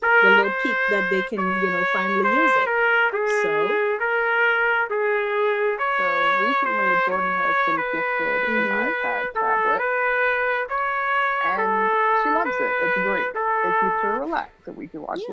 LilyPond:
\new Staff \with { instrumentName = "trumpet" } { \time 4/4 \tempo 4 = 135 ais'4 c''2 cis''4~ | cis''4 c''4 ais'4 gis'4~ | gis'4 ais'2 gis'4~ | gis'4 cis''2 c''4 |
cis''4. b'2~ b'8~ | b'4 a'4 b'2 | cis''2 a'2 | b'2 a'2 | }